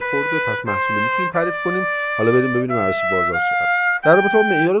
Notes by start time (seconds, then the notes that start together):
0.00 B4
0.65 C5
1.33 D5
2.68 E5
3.32 F5
4.02 G5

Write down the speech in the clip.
خورده پس محصول می‌تونیم تعریف کنیم. حالا بریم ببینیم ارزش بازار چقدر. در رابطه با معیار